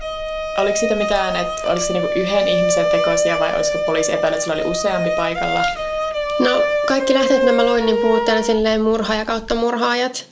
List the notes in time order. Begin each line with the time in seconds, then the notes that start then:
0.00 D#5
1.64 D5
4.52 D#5
5.34 F5
5.75 D#5
6.13 D5
6.98 C5
7.77 A#4